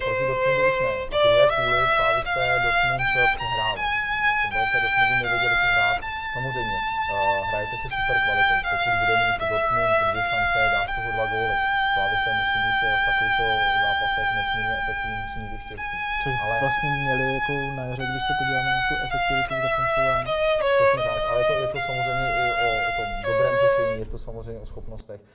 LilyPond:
\new Staff \with { instrumentName = "violin" } { \time 4/4 \tempo 4 = 80 c''4. d''8 e''4 f''4 | g''8 ais''8 gis''4 g''4 f''4 | a''2~ a''8 g''4 f''8~ | f''8 e''4 f''4 g''4.~ |
g''1~ | g''4 gis''2. | fis''4. f''8 e''4 dis''8 cis''8 | dis''4 f''2 cis''4 | }